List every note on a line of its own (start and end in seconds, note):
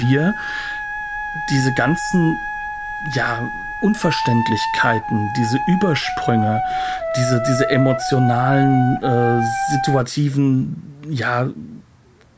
0.00 4.00 G#5
4.00 5.00 A5
5.00 6.00 G#5
6.01 6.99 F#5
6.99 7.98 E5
7.98 8.98 F#5
9.01 10.01 G5